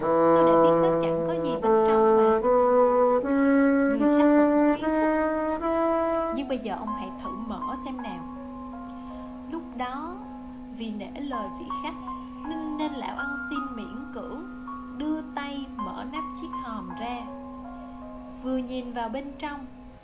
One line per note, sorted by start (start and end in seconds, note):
0.00 1.59 E3
1.61 2.40 A3
2.40 3.20 B3
3.22 3.98 C#4
3.98 4.78 D4
4.80 5.60 D#4
5.60 6.38 E4
6.38 19.98 B3